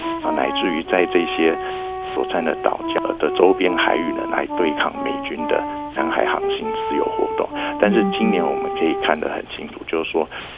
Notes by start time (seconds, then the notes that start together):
0.00 E4
0.20 D#4
0.40 C#4
0.83 F#4
2.76 E4
3.20 F#4
3.62 E4
4.45 D4
4.90 C#4
5.33 D4
5.93 E4
6.16 F#4
6.36 G4
6.60 A4
7.46 D4
7.88 G4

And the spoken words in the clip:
啊，乃至于在这些所占的岛礁的周边海域呢，来对抗美军的南海航行自由活动。但是今年我们可以看得很清楚，就是说